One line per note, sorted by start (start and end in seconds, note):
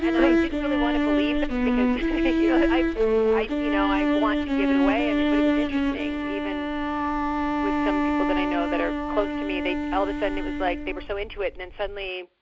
0.00 0.50 E4
0.50 1.49 D4
1.49 1.98 B3
2.00 2.95 E4
2.95 3.45 A3
3.49 4.47 D4
4.47 4.96 C#4
4.96 5.70 D4
5.70 5.95 C#4
5.97 11.06 D4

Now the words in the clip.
and I didn't really want to believe that because you know I I you know I want to give it away and but it was interesting even with some people that I know that are close to me they all of a sudden it was like they were so into it and then suddenly